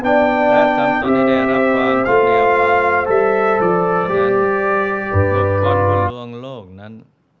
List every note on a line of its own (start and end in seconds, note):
0.00 1.02 B3
0.00 1.03 D4
0.00 1.04 D5
0.00 1.05 G5
1.03 2.05 C4
1.03 2.05 G4
1.03 5.10 C5
1.03 2.04 E5
2.04 3.08 A3
2.04 3.05 F4
2.04 3.06 F5
3.05 3.59 G3
3.05 4.07 A4
3.05 3.60 E5
3.60 4.08 F3
3.60 6.10 D5
4.08 5.10 G3
4.08 5.61 G4
5.10 6.10 G2
5.10 6.10 B4
5.63 6.10 F4